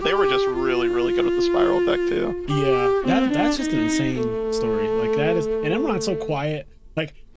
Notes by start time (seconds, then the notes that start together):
0.00 G4
0.53 F4
2.48 G4
3.03 C4
3.29 D4
3.58 D#4
4.15 A3